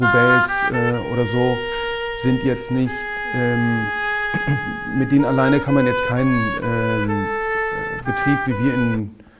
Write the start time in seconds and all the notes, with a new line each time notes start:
0.01 F4
0.47 G4
0.72 A4
0.92 A#4
2.85 G#4
5.17 A#4
5.67 B4
6.16 C#5
6.61 B4
7.07 A4
8.04 G4
8.49 B4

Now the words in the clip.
Rubels äh, oder so, sind jetzt nicht, ähm, mit denen alleine kann man jetzt keinen ähm, äh, Betrieb, wie wir ihn